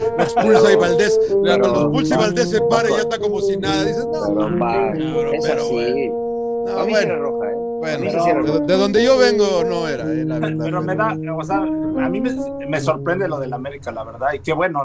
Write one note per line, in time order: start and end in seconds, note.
0.00 0.42 A#3
0.42 0.85 A3
0.85 1.05 A#3
1.05 1.26 A3
1.28 1.71 G3
1.72 1.91 D3
1.91 2.13 D#3
2.13 2.55 F3
2.56 3.19 A#3
3.19 3.38 G#3
3.38 3.60 G3
3.64 3.82 D#3
3.82 4.23 A#3
4.23 4.45 D#3
4.48 4.70 F3
4.72 4.89 G3
4.89 5.10 D#3
5.11 8.26 A#3
8.26 8.48 D#4
8.49 8.70 D4
8.71 8.92 C4
8.95 9.14 A#3
9.14 9.56 G#3
9.56 9.99 A#3
9.99 11.48 D#3
11.50 11.93 D#4
11.94 12.36 C4
12.36 12.77 C#4
12.77 13.62 C#3